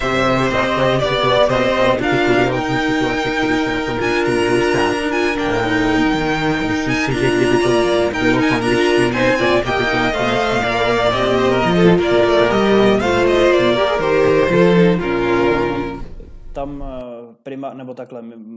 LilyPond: <<
  \new Staff \with { instrumentName = "violin" } { \time 4/4 \tempo 4 = 120 e''4 dis''4 d''4 dis''4 | f''4 g''2. | gis''8 ais''4.~ ais''16 gis''8 g''4~ g''16~ | g''4.~ g''16 gis''8 ais''4.~ ais''16~ |
ais''16 g''8 gis''8 ais''4 gis''4 g''8.~ | g''16 f''2 dis''4.~ dis''16 | d''4 dis''4 f''8 dis''8 d''4 | c''2 ais'2 | }
  \new Staff \with { instrumentName = "violin" } { \time 4/4 c''2 d''4 c''4 | ais'1~ | ais'1~ | ais'2.~ ais'16 d''8.~ |
d''16 ais'2 c''8 d''8 dis''8.~ | dis''4~ dis''16 d''4. c''16 ais'8 a'8 | ais'2 c''4. ais'8~ | ais'4 a'4 f'2 | }
  \new Staff \with { instrumentName = "viola" } { \time 4/4 g'1 | f'4 dis'2. | f'2 dis'16 f'8 d'8 dis'8.~ | dis'2~ dis'16 f'4.~ f'16~ |
f'16 dis'4 f'4 dis'8 f'8 g'8 dis'16~ | dis'16 c''4 ais'4 g'4 f'8.~ | f'4 g'4 f'4. g'16 gis'16 | g'4 f'8 dis'8 cis'2 | }
  \new Staff \with { instrumentName = "cello" } { \time 4/4 c4 c'4 b4 c'4 | d'4 dis'2. | d'2~ d'8. ais8 dis'8.~ | dis'16 dis4 dis'4 d'4 ais8.~ |
ais16 dis'4 d'4 c'4 ais8.~ | ais16 a4 ais4 c'4 f8. | ais8 a8 g4 a4 ais4 | dis4 f4 ais,2 | }
>>